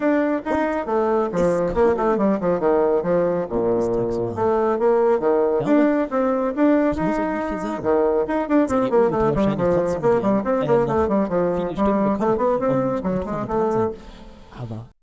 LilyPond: \new Staff \with { instrumentName = "bassoon" } { \time 4/4 \tempo 4 = 138 d'4 dis'4 a4 f4 | ais8 a8 g8 f8 dis4 f4 | ais,2 a4 ais4 | dis4 d'4 c'4 d'4 |
dis'2 dis4 dis'8 d'8 | c'8 ais8 a8 g8 f4 ais8 g8 | c'8 ais8 a8 g8 f4 g4 | a8 b8 c'4 fis8 gis8 a4 | }